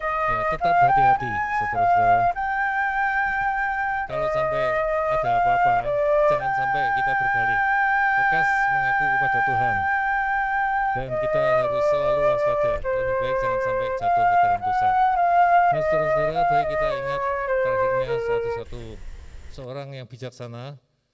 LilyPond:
\new Staff \with { instrumentName = "flute" } { \time 4/4 \tempo 4 = 103 dis''4 f''8 g''8 gis''4 f''4 | g''2. dis''4~ | dis''4 f''4 d''4 g''4~ | g''1~ |
g''2. dis''4 | d''2 c''2 | f''4 fis''4 f''4 dis''4 | f''8 dis''8 cis''4 c''4 ais'4 | }